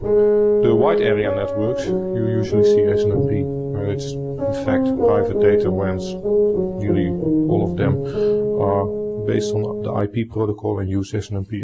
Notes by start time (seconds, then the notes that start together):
0.02 G#3
1.22 C#4
1.86 F#3
2.50 G#3
3.14 C#3
4.38 C#4
4.65 C4
4.99 A#3
5.33 G#3
5.62 F#3
6.23 G#3
6.55 F#3
6.88 F3
7.21 D#3
7.48 F3
7.81 C#3
8.12 G#3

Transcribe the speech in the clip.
the wide area networks, you usually see SNMP. Where it's in fact private data LANs, nearly all of them are based on the IP protocol and use SNMP.